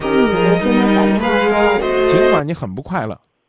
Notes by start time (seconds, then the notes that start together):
0.00 D#3 G4 A#4 D#5
0.31 F3 G#4
0.59 G3 D#4 A#4
1.19 G#3 G#4 B4 F5
1.49 A#4
1.80 A3 F#4 C5 D#5